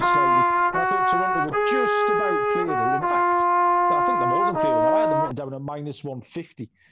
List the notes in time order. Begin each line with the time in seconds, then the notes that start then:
0.00 F4
0.72 F#4
1.53 G#4
2.67 F#4
3.02 F4
4.54 D#4